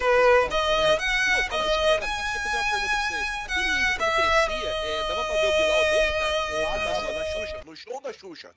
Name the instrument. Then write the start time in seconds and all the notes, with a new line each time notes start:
violin
0.00 B4
0.50 D#5
0.99 F#5
1.50 D#5
2.01 G#5
3.47 F#5
3.99 E5
4.48 D#5